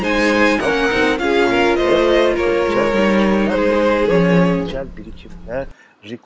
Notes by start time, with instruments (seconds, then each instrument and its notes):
0.00 cello G#3, viola D#4, violin C5 G#5
0.59 cello A#3, viola C#4, violin A#4 F#5
0.90 cello C4, viola D#4
1.17 cello C#4, viola F4, violin G#4 F5
1.49 violin A#4
1.76 cello A3, violin C5 D#5
2.34 cello A#3, violin A#4 C#5
2.67 cello G#3
2.92 cello G3, viola D#4
3.49 cello G#3, violin G#4 C5
4.09 cello F3, viola C#4, violin C#5